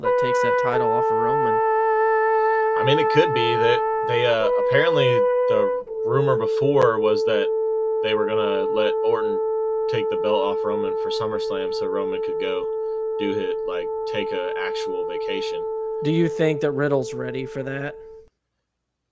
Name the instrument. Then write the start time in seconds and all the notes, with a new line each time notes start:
horn
0.02 B4
0.72 A4
4.40 B4
5.87 A4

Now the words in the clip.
that takes that title off of Roman. I mean, it could be that they uh, apparently the rumor before was that they were gonna let Orton take the belt off Roman for SummerSlam, so Roman could go do it like take a actual vacation. Do you think that Riddle's ready for that?